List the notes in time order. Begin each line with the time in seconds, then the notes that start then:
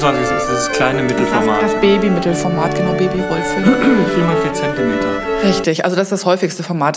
0.00 D4 A4 D5 F5
0.23 C4
0.45 A#3 D4 G5
0.68 A3 C5
0.88 G3 A#4 E5
1.36 A3 A4
1.80 C#4
2.06 G4
2.24 D3 A3 F#4 D5
3.16 D4 A4 F#5
3.37 C#4
3.62 B3 B4
3.83 A3
4.04 G3 E5
4.28 A3 C#4 A4
4.52 F#3 D4 D5
4.75 G3 B4 E5
5.20 A3 C#4 A4
5.41 G4